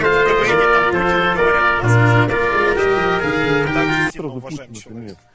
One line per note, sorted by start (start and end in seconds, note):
0.00 0.45 A3
0.00 1.83 F4
0.00 0.47 C5
0.00 0.25 F5
0.25 0.47 D#5
0.47 0.91 A#3
0.47 0.93 A#4
0.47 0.92 D5
0.91 1.36 F3
0.91 1.37 A4
0.91 1.36 C5
1.36 1.81 A#3
1.36 1.83 A#4
1.36 1.81 D5
1.81 2.27 A#2
1.81 2.29 D4
1.81 2.28 F4
1.81 2.28 A#4
2.27 2.50 A#3
2.27 2.76 F4
2.27 4.10 A#4
2.27 2.74 D5
2.53 2.75 G#3
2.76 2.96 G3
2.76 3.20 G4
2.76 3.21 D#5
2.96 3.18 F3
3.20 3.42 D#3
3.20 3.65 G#4
3.20 3.65 F5
3.42 3.64 D3
3.64 4.10 D#3
3.64 3.89 G4
3.64 4.10 G5
3.89 4.10 F4